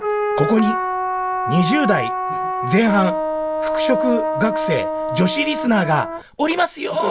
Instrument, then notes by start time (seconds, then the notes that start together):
trombone
0.00 G#4
0.56 F#4
2.87 D#4
5.70 E4